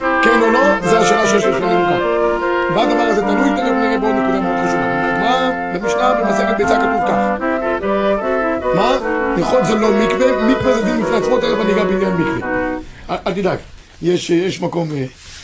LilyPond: <<
  \new Staff \with { instrumentName = "flute" } { \time 4/4 \tempo 4 = 150 c''2 f''4 e''4 | f''4 d''4 c''4 f''4~ | f''2 e''4 f''4~ | f''2~ f''8 d''4 e''8~ |
e''8 f''2 e''4 d''8~ | d''8 e''4 dis''4 b'4 e''8~ | e''4. dis''4 e''8 dis''8 cis''8 | b'8 cis''2~ cis''8 b'4 | }
  \new Staff \with { instrumentName = "oboe" } { \time 4/4 g'4 a'4 c''8 d''4 c''16 ais'16 | c''4. ais'4. a'4 | ais'4 a'4 g'4 a'4~ | a'2~ a'8 f'4 g'8~ |
g'8 f'4 d'4 g'8 a'8 b'8~ | b'8 a'4 b'4 fis'4 b'8~ | b'8 cis''4 b'2 ais'8 | b'2 ais'4 fis'4 | }
  \new Staff \with { instrumentName = "clarinet" } { \time 4/4 e'2 a'4 ais'8 a'16 g'16 | f'1 | d'4 c'2.~ | c'2~ c'8 ais4.~ |
ais8 c'4 g4 e'8 f'8 g'8~ | g'8 fis'8 e'8 fis'4 dis'8 cis'8 b8~ | b8 fis'2 gis'8 dis'8 fis'8~ | fis'8 gis'8 fis'4. e'8 dis'4 | }
  \new Staff \with { instrumentName = "bassoon" } { \time 4/4 c'8 b8 a8 g8 f4 g8 c'8 | a8 f8 ais4 f'4 d'4 | g4 c'4 c4 f4~ | f2~ f8 ais8 gis8 g8~ |
g8 a4 b4 c'4 g8~ | g8 c'4 b4 a4 gis8~ | gis8 ais4 b8 a8 gis8 fis8 e8 | dis8 e8 fis4 fis,4 b,4 | }
>>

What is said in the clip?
כן או לא? זו השאלה שיש לפנינו כאן. מה הדבר הזה תלוי? תכף נראה בעוד נקודה מאוד חשובה. בגמרא, במשנה, במסכת ביצה כתוב כך. זה לא מקווה. מה? לרחוץ זה לא מקווה, מקווה זה דין בפני עצמו, תכף אני אגע בעניין מקווה. אל תדאג, יש, יש מקום, אה,